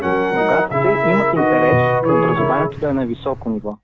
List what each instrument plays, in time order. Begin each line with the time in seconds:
0.00 tuba F#3, trombone C#4, horn A#4, trumpet F#5
0.36 trombone D#4
0.70 tuba C#3, trombone E4, horn G#4, trumpet E5
1.02 horn A#4
1.35 tuba D#3, trombone F#4, horn B4, trumpet D#5
1.71 tuba B2
2.01 tuba E3, trumpet C#5
2.07 trombone G#4
2.36 tuba C#3, trombone E4, horn A#4
2.55 horn G#4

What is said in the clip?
богатите имат интерес образованието да е на високо ниво.